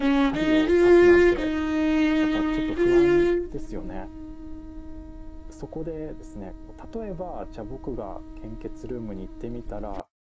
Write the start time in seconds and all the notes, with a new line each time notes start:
0.00 C#4
0.34 D#4
0.67 F4
1.37 D#4
2.76 F4
3.45 D#4